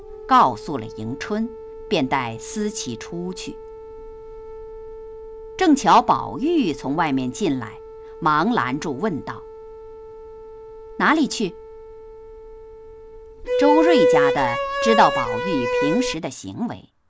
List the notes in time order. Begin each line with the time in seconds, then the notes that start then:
0.00 A4
13.47 B4
14.36 C#5
15.24 B4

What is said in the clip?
告诉了迎春，便带思琪出去。正巧宝玉从外面进来，忙拦住问道：“哪里去？”周瑞家的知道宝玉平时的行为，